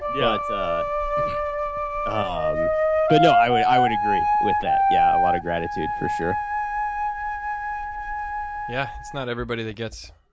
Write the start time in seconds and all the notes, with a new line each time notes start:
0.00 D5
2.31 D#5
3.07 F5
3.47 F#5
3.86 G#5
4.64 G5
5.39 G#5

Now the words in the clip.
Yeah. But, uh, um, but no, I would I would agree with that. Yeah, a lot of gratitude for sure. Yeah, it's not everybody that gets